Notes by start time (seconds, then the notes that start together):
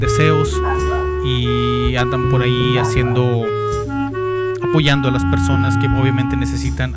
0.01 G#4
0.49 F#4
1.42 G#4
1.94 F#4
3.38 G#4
3.85 C#4
4.10 F#4
4.58 F4
4.81 C#4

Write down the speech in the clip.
deseos y andan por ahí haciendo apoyando a las personas que obviamente necesitan